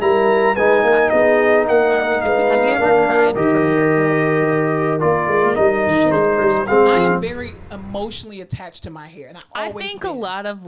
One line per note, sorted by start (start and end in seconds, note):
0.00 0.56 G3
0.00 0.56 E4
0.00 0.55 A#4
0.00 0.56 A#5
0.55 0.83 G#3
0.55 2.78 D#4
0.55 0.82 B4
0.55 1.09 G#5
0.82 1.10 A#3
0.82 1.10 A#4
1.09 1.67 B3
1.09 1.67 G#4
1.09 1.65 D#5
1.67 2.23 A#3
1.67 2.23 A#4
1.67 2.21 F#5
2.21 2.79 G#3
2.21 2.78 B4
2.21 3.32 F5
2.78 3.35 A#3
2.78 3.34 D4
2.78 6.66 A#4
3.35 5.02 D#3
3.35 5.00 G4
3.35 5.00 D#5
5.00 5.27 A#3
5.00 5.55 F4
5.00 5.55 D5
5.27 5.55 G#3
5.55 5.86 G3
5.55 6.66 D#4
5.55 6.11 D#5
5.86 6.10 D#3
6.10 6.38 G#3
6.10 6.66 C5
6.39 6.67 G3
6.66 6.94 G#3
6.66 7.23 C4
6.66 7.22 G#4
6.66 7.22 F5
6.94 7.22 F3